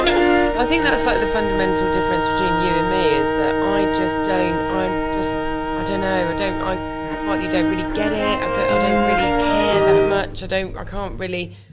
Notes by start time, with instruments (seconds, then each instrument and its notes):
0.00 cello D4, viola F4, violin A#4 F5
0.53 viola D#4, cello D#4, violin G5
1.55 cello D#3
7.13 cello D#4
7.94 cello D4
8.16 cello C4, violin C5
8.42 cello A#3
8.67 cello G#3, violin F5
9.18 cello A#3, viola D4, violin A#4
9.47 violin D#5
9.70 cello D#3, viola G4